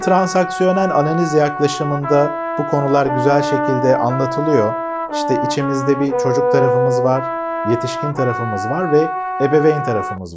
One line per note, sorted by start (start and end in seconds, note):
0.00 2.02 F#4
2.02 3.04 E4
3.06 4.08 D4
4.08 5.09 E4
5.09 5.57 D4
5.57 6.07 C#4
6.10 7.12 B3
7.12 8.14 E4
8.16 10.18 F#4